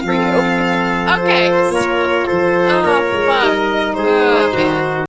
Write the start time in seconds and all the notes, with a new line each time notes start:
0.00 F3 C4 F5
0.07 A4
1.15 F4 C5
1.69 A#3 A#4 C#5
2.26 F3 A4 C5
2.83 A#3 A#4 C#5
3.12 G#3
3.37 G3 D#4 D#5
3.94 G#3 G#4 C5
4.52 D#3 F#4